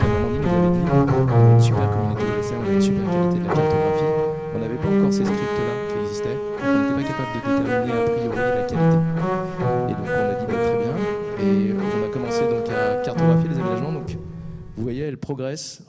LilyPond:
\new Staff \with { instrumentName = "double bass" } { \time 4/4 \tempo 4 = 137 gis4 f4 cis8 c8 ais,4 | gis,4 gis4 g4 f4 | dis2. g4 | gis2. cis'4 |
dis'4 cis'8 b8 ais4 b4 | e4 fis4 b,4 b4 | ais4 gis4 g4 gis4 | ais4 b4 e4 fis4 | }